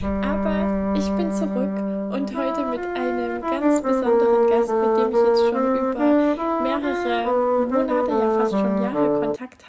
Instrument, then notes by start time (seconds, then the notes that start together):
bassoon
0.01 G3
2.33 E4
2.75 F4
3.41 E4
3.59 D4
3.83 C4
4.04 A#3
4.66 A3
5.12 A#3
5.52 C4
5.97 D4
6.37 E4
6.82 F4
7.23 B3
7.70 C4
7.87 B3
8.08 A3
8.50 G3
8.91 D3